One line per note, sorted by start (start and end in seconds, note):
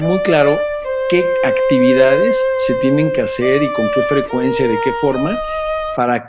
0.00 0.84 D5
0.84 3.41 C5
3.41 4.26 D5
4.28 5.12 A#4
5.12 5.97 D#5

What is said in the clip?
muy claro qué actividades se tienen que hacer y con qué frecuencia, de qué forma, para